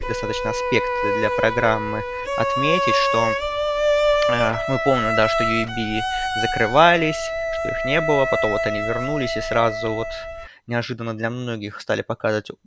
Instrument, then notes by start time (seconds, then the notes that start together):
violin
0.02 B4
2.25 C#5
3.39 D5
4.53 E5
5.68 F#5
6.82 E5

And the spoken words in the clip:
достаточно аспект для программы отметить, что мы помним, да, что UAB закрывались, что их не было, потом вот они вернулись и сразу вот неожиданно для многих стали показывать